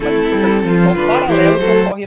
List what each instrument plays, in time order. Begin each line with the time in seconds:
0.00 cello A3, viola C4, violin E4 A4
0.32 cello G3
0.63 cello F3, violin F4
0.95 cello D3, viola D4, violin B4
1.26 cello E3, viola E4, violin G4 C5
1.57 cello F#3, viola A3, violin A4